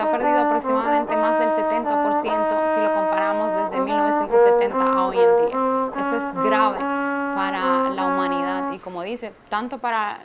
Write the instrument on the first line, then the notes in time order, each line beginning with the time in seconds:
trombone
0.00 D#4
0.22 D4
0.63 C4
0.84 D4
1.08 D#4
1.84 D4
2.29 D#4
3.73 C4
3.87 D4
4.30 A#3
4.72 C4
5.13 A#3
5.50 C4
5.94 C#4
6.34 C4
6.78 C#4
7.59 C4
7.96 C#4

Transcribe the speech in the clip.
ha perdido aproximadamente más del 70% si lo comparamos desde 1970 a hoy en día. Eso es grave para la humanidad y como dice, tanto para